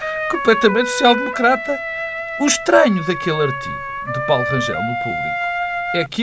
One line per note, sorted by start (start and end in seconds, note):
0.00 0.33 D#5
0.33 0.67 C#5
0.67 1.33 B4
1.33 2.68 E5
2.71 4.06 C#5
4.06 4.73 D5
4.73 6.06 F5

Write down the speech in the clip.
completamente social-democrata o estranho daquele artigo de Paulo Rangel no público é que